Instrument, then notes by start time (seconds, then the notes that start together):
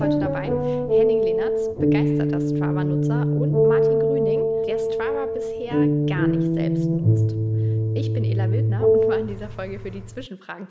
tuba
0.00 D4
0.22 C#4
0.47 B3
0.87 A3
1.79 D3
3.52 A3
5.70 D3
6.17 E3
7.03 A2
8.80 A3